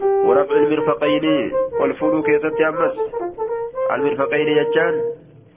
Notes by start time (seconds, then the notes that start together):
0.00 G4
0.48 A4
0.77 A#4
1.02 C5
1.23 C#5
1.51 C5
1.71 A#4
1.99 C5
2.21 A4
2.49 A#4
2.73 C5
2.96 A4
3.12 A#4
3.20 F4
3.37 A4
3.48 A#4
3.73 C5
3.96 A4
4.19 A#4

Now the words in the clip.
ورفع المرفقين والفلو كيستي أمس المرفقين يجان